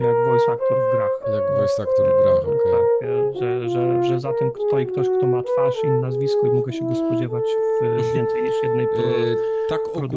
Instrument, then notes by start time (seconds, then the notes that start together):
horn
0.00 A#4
0.59 C5
1.21 C#5
1.83 C5
2.44 A#4
3.02 G#4
3.34 F#4
3.61 F4
4.24 A#4
4.55 G#4
4.83 F#4
5.44 B4
5.74 A4
6.06 G#4
6.68 E4
7.28 A4